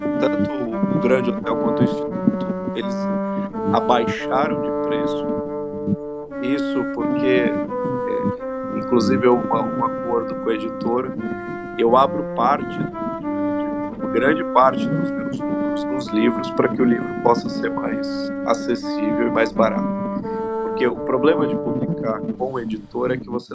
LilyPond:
\new Staff \with { instrumentName = "bassoon" } { \time 4/4 \tempo 4 = 86 d'4 g4 d4 fis4 | g4 a4 d2~ | d4 cis'4 d'4 b4 | c'1 |
f'4 f4 f'8 e'8 d'4 | c'4 cis'4 d'4 e'4 | f'4 cis'2 d'4 | g4 a4 d2 | }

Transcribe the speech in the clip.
tanto o Grande Hotel quanto o Instituto, eles abaixaram de preço. Isso porque, é, inclusive, eu, um acordo com a editora, eu abro parte do, de, de grande parte dos meus lucros nos livros para que o livro possa ser mais acessível e mais barato. Porque o problema de publicar com editora é que você